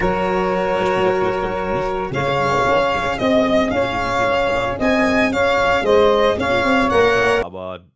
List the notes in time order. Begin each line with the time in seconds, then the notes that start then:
0.00 F#3 F#4 A#4 C#5
2.10 C#3 G#4 C#5 F5
2.65 C#4
3.18 C4 D#5
3.70 C#4 C#5 F5
4.78 C4 D#5 G#5
5.31 C#4 C#5 F5
5.82 G#3 C5 D#5
6.37 C#4 C#5 F5
6.63 C4
6.89 A#3 A#4 F#5